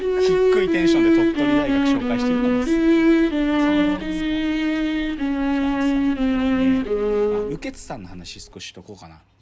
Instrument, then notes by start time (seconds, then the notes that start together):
viola
0.00 F#4
0.67 E4
1.35 D4
1.65 C#4
2.00 B3
2.66 E4
3.31 D4
4.00 D#4
5.18 C#4
6.16 C4
6.85 G#3